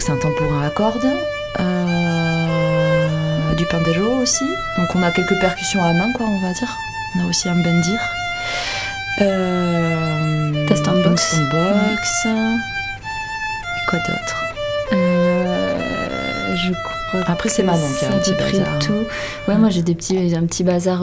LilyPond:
\new Staff \with { instrumentName = "violin" } { \time 4/4 \tempo 4 = 97 b'4 d''2 g''4 | c''4 d''2 e''4 | f''4 g''4 a''2 | f''2 g''4 e''4~ |
e''4 d''4 e''4 f''4 | g''4 a''4 f''4 e''8 d''8 | c''4 d''8 e''8 f''4 e''4 | d''1 | }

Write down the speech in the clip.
c'est un tambourin à cordes. Euh, du pandero aussi. Donc on a quelques percussions à main, quoi, on va dire. On a aussi un bendir. Euh. Et quoi d'autre? Euh, je crois Après, c'est Manon qui a un petit bazar. Tout. Ouais, moi j'ai des petits, un petit bazar